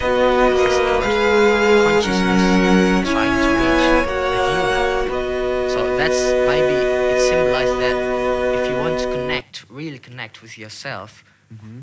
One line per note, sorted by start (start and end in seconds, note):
0.00 0.51 B3
0.00 1.03 F#4
0.00 2.00 B4
0.00 1.00 D#5
0.51 1.02 A#3
1.00 2.04 G#3
1.00 2.05 G#4
1.00 2.02 F5
2.00 3.03 F#3
2.00 3.05 C#4
2.00 3.02 A#4
2.00 3.04 F#5
3.03 3.54 C#4
3.03 4.06 E4
3.03 5.07 C#5
3.03 4.07 G#5
3.58 4.04 B3
4.04 5.06 A#3
4.04 9.40 F#4
4.04 5.09 F#5
5.08 9.40 B3
5.08 9.40 B4
5.08 9.40 D#5